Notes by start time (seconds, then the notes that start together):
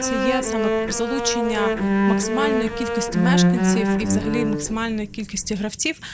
0.00 C4
0.44 A3
0.89 A#3
1.55 A3
1.79 G3
2.22 A3
2.67 A#3
3.13 F3
3.56 F#3
3.78 G3
4.01 G2
4.21 D3